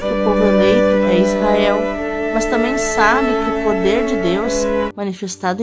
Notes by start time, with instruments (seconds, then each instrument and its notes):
0.00 cello G3, viola D4, violin B4 D5
1.01 violin E5
1.95 cello A3, violin A4
2.96 viola C#4
4.42 cello G#3, violin B4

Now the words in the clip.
que o povo eleito é Israel, mas também sabe que o poder de Deus manifestado